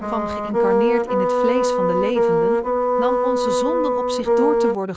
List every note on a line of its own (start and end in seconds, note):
0.00 0.52 G#3
0.52 1.05 A#3
1.06 2.12 B3
2.14 2.63 A#3
2.63 4.22 B3
4.25 4.75 A#3